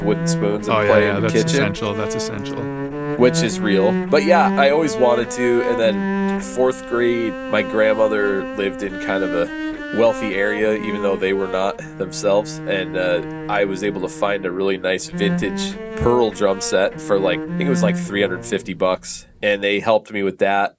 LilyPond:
\new Staff \with { instrumentName = "cello" } { \time 4/4 \tempo 4 = 103 e4 gis4 e4 a4 | cis4 d8 e8 fis4 g4 | a4 b4 g4 c'4~ | c'2.~ c'16 d'8.~ |
d'16 dis'8 d'8 c'8 ais8 gis4 ais8.~ | ais16 dis2.~ dis8.~ | dis2 f8 g8 a4 | ais4 dis4 f4 ais,4 | }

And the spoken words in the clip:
wooden spoons and Oh play yeah, in the that's kitchen, essential. That's essential. which is real. But yeah, I always wanted to. And then, fourth grade, my grandmother lived in kind of a wealthy area, even though they were not themselves. And uh, I was able to find a really nice vintage Pearl drum set for like, I think it was like 350 bucks. And they helped me with that.